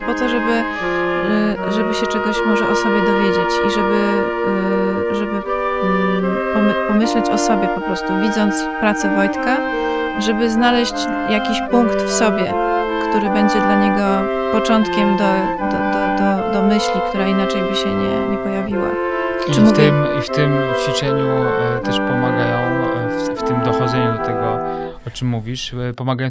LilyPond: <<
  \new Staff \with { instrumentName = "flute" } { \time 4/4 \tempo 4 = 77 c''4 d''4 dis''4 d''4~ | d''1 | dis''4 f''4 g''2~ | g''2 f''4 d''8 e''8 |
f''8 a''8 g''4 e''4 a''4 | g''4 f''4 e''2 | c''4 d''4 e''4 c''4 | b'4 c''8 b'8 a'4 g'4 | }
  \new Staff \with { instrumentName = "oboe" } { \time 4/4 gis'2 ais'2~ | ais'2. d''4 | c''4 ais'2. | c''4. b'8 c''4 b'4 |
c''4 d''4 c''2 | b'4 c''2. | a'4 b'4 c''4 e'8 fis'8 | g'2 e'2 | }
  \new Staff \with { instrumentName = "clarinet" } { \time 4/4 dis'4 f'4 fis'4 f'4~ | f'2. g'4~ | g'4 f'4 dis'2~ | dis'2 d'8 c'8 g'4 |
f'8 e'8 d'4 g'4 f'8 e'8 | d'4 a'4 g'2 | f'2 g'4 a'4 | d'4 e'8 d'8 c'4 b4 | }
  \new Staff \with { instrumentName = "bassoon" } { \time 4/4 gis4 f4 fis8 gis8 ais4~ | ais2. b4 | c'4 d'4 dis'4. d'8 | c'8 ais8 gis2 g4 |
a4 b4 c'4 f4 | g4 a8 b8 c'4 c4 | f'8 e'8 d'4 c'8 b8 a4 | g8 f8 e4 a4 e4 | }
>>